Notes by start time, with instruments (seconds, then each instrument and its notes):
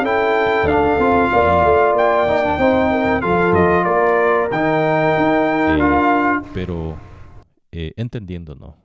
0.00 tuba C#4, trombone E4, horn A4, trumpet G5
0.64 tuba D4, trombone D4, trumpet F5
0.98 tuba C4, trombone F4
1.32 tuba A#3, horn D5
1.63 tuba A3
1.93 tuba A#3, trumpet G5
2.27 trombone D#4
2.42 trombone D4
2.58 tuba C4, trombone D#4, horn C5
2.91 horn A#4
3.21 tuba F3, trombone F4, horn A4, trumpet F5
3.54 trumpet D#5
3.84 tuba A#3, horn A#4, trumpet D5
4.51 tuba D#3, trombone D#4, trumpet G5
5.16 tuba D#4
5.74 tuba D4, trombone F4, trumpet F5